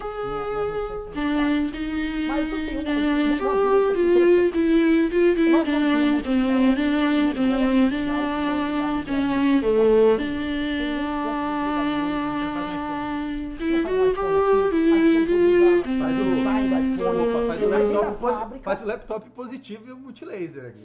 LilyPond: \new Staff \with { instrumentName = "viola" } { \time 4/4 \tempo 4 = 106 gis'2 d'4 dis'4~ | dis'4 d'4 g'4 f'4 | e'4 f'8 e'8 d'4 c'4 | d'4 c'4 d'2 |
cis'4 a4 d'2~ | d'1 | e'8 fis'8 g'4 e'4 f'4 | c'2 ais4 gis4 | }